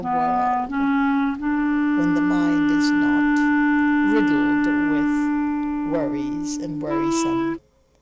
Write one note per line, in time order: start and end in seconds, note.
0.00 0.68 B3
0.68 1.37 C#4
1.38 6.87 D4
6.87 7.55 E4